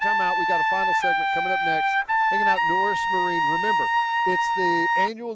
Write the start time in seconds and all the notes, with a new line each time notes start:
0.00 A5
1.01 G5
2.08 A5
2.55 A#5